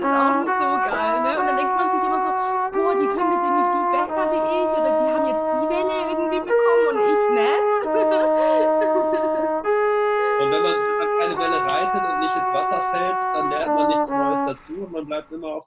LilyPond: \new Staff \with { instrumentName = "trombone" } { \time 4/4 \tempo 4 = 132 cis'4 fis'4 e'4 fis'4~ | fis'2 g'4 f'4~ | f'4 dis'2.~ | dis'2~ dis'16 ais'4 gis'8.~ |
gis'4~ gis'16 dis'2~ dis'8.~ | dis'4~ dis'16 gis'2~ gis'8.~ | gis'4 fis'2.~ | fis'2 d'4 cis'4 | }